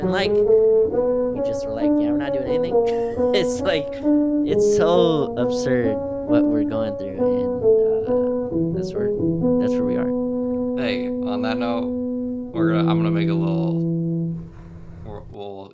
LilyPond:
\new Staff \with { instrumentName = "tuba" } { \time 4/4 \tempo 4 = 134 fis8 gis8 a4 b4 cis'4 | d'4 cis'8 b8 ais4 b4 | cis'4 d'4 gis4 ais4 | b4 cis'4 d'4 cis'4 |
b4 a4 b4 e8 fis8 | gis8 e8 b2.~ | b1 | e1 | }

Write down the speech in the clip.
and like you just were like, yeah, we're not doing anything. it's like it's so absurd what we're going through, and uh that's where that's where we are. Hey, on that note, we're gonna. I'm gonna make a little. Well,